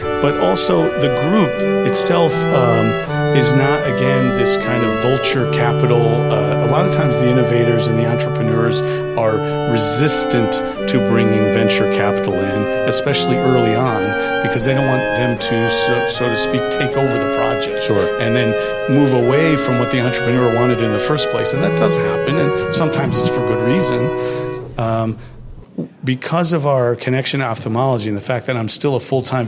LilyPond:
<<
  \new Staff \with { instrumentName = "violin" } { \time 4/4 \tempo 4 = 78 d''2. e''4 | fis''4 e''2 d''4~ | d''1 | fis''2 d''2 |
dis''4 f''4 g''4 gis''4 | g''4 gis''8 fis''8 e''4 dis''4~ | dis''4 e''4 fis''8 e''8 dis''4 | cis''2 b'2 | }
  \new Staff \with { instrumentName = "clarinet" } { \time 4/4 a'4 b'2~ b'8 cis''8 | d''2 cis''4 a'4~ | a'2. fis'4 | a'2 b'2 |
c''4 gis'4 ais'4 c''4 | cis''4 dis''4 cis''4 c''4~ | c''4 cis''2~ cis''8 b'8~ | b'4 ais'4 fis'2 | }
  \new Staff \with { instrumentName = "horn" } { \time 4/4 fis'2 g'2 | a'4 b'8 g'8 e'8 fis'16 g'16 fis'4~ | fis'1 | d'4 c'4 g'2~ |
g'4 c'4 cis'4 dis'4 | ais'4 gis'2.~ | gis'2 fis'4. gis'16 a'16 | gis'4 fis'8 e'8 dis'2 | }
  \new Staff \with { instrumentName = "double bass" } { \time 4/4 d'4 b4 g8 fis8 e4 | d4 g4 a4 d4~ | d1~ | d4 d'4 g2 |
c'4 f4 ais4 gis4 | ais4 c'4 cis'4 gis4~ | gis4 cis'4 ais4 b4 | e4 fis4 b,2 | }
>>